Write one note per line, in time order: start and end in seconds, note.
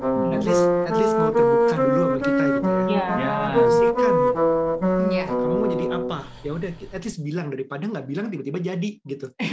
0.00 0.43 C3
0.45 0.88 F3
0.88 1.32 A3
1.33 1.75 A#3
1.75 2.18 C4
2.20 2.61 C#4
2.61 3.05 F#3
3.07 3.51 G#3
3.53 3.94 A#3
3.94 4.34 B3
4.34 4.77 E3
4.80 5.24 F#3
5.26 6.13 B2